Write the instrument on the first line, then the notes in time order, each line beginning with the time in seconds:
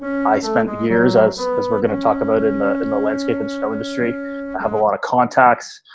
bassoon
0.00 C#4
0.41 A3
0.66 G#3
0.88 F#3
1.36 B3
1.83 C#4
4.59 G#3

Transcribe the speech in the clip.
I spent years, as as we're going to talk about in the in the landscape and snow industry, have a lot of contacts.